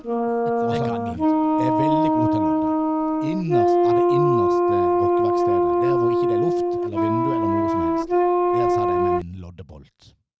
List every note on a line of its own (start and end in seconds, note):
0.00 1.15 A#3
1.15 3.43 D#4
3.43 6.89 F4
6.89 8.05 E4
8.05 9.20 F4